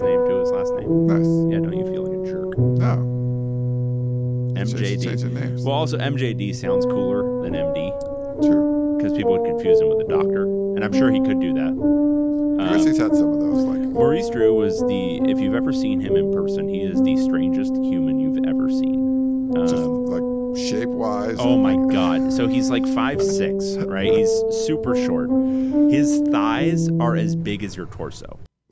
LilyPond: \new Staff \with { instrumentName = "tuba" } { \time 4/4 \tempo 4 = 70 b4 e4 fis4 b,4~ | b,2.~ b,8. b16~ | b8. cis'4 d'4 ais8 a8 g16~ | g8. c'4 d'4 dis'8 d'8 c'16~ |
c'16 ais8 a8 b8 c'4 g4 c'16~ | c'2~ c'8. b4~ b16~ | b4 c'2 g4 | a4 b8 c'8 d'4 e4 | }